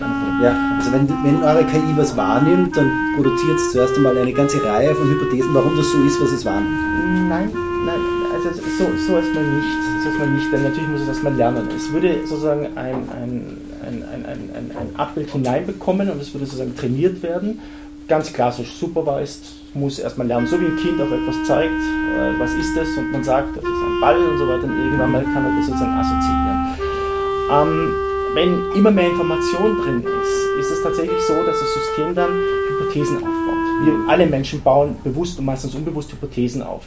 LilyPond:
\new Staff \with { instrumentName = "clarinet" } { \time 4/4 \tempo 4 = 56 cis'4 c'4 cis'8 dis'8 f'8 g'8 | gis'8 fis'8 f'4 dis'4 f'4 | dis'1 | d'1~ |
d'2. dis'4~ | dis'2 f'4 dis'8 d'8 | c'4 g'2 f'4 | g'4 a'4 g'8. f'16 e'4 | }